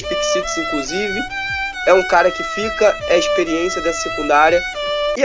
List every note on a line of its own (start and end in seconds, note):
0.03 0.42 D5
0.42 0.85 E5
0.88 1.29 F#5
1.29 1.72 G5
1.72 2.15 F#5
2.15 3.00 E5
3.00 3.44 D5
3.46 4.32 E5
4.33 4.74 F#5
4.74 5.16 D5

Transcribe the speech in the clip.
pick six, inclusive. É um cara que fica, é a experiência dessa secundária E